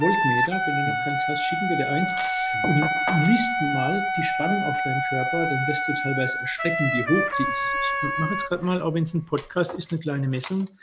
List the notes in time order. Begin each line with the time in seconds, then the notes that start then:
0.00 A5
0.50 F#5
6.58 E5
7.06 D5
7.31 C#5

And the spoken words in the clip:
Voltmeter, wenn du noch keins hast, schicken wir dir eins und misst mal die Spannung auf deinem Körper, dann wirst du teilweise erschrecken, wie hoch die ist. Ich mache jetzt gerade mal, auch wenn es ein Podcast ist, eine kleine Messung.